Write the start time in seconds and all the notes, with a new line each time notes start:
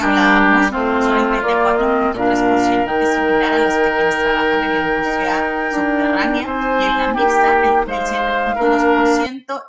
0.00 G3 D4 G4 A#4
0.70 A3 C4 F4 C5
1.42 A#3 D5
1.77 C4 D#5
2.13 A#2 D4 A#4 F5
2.84 D#3 D#4 G5
5.03 D#4
5.71 D4
6.44 C4 C5 G#5
7.13 A#3 G4 G5
7.86 G#3 C5 F5
8.55 A#3 D4 A#4